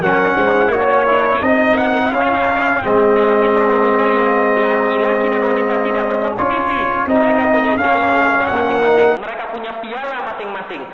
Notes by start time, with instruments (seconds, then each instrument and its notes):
0.00 tuba F#3, trombone C#4, horn A#4, trumpet F#5
0.36 tuba G#3, horn C5
0.68 tuba A#3, trombone F#4, trumpet C#5, horn C#5
1.06 trombone E4
1.41 tuba C4, trombone D#4, horn G#4, trumpet D#5
1.77 trumpet F#5
2.12 tuba C#4, trombone C#4, trumpet F5
2.82 tuba G#3, trombone C4, trumpet D#5
6.37 tuba C#4, trombone F4, trumpet C#5
7.06 tuba C4, trombone D#4, trumpet D#5
7.76 tuba C#4, trombone C#4, trumpet F5
8.46 tuba A#3, horn A#4, trumpet F#5
8.83 trombone D#4